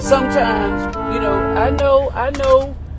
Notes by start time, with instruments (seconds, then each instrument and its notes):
0.00 bassoon G3, clarinet D4, oboe G4, flute A#4
0.69 oboe F4
0.91 bassoon A3, clarinet C#4, oboe E4, flute A4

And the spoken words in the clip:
Sometimes, you know, I know, I know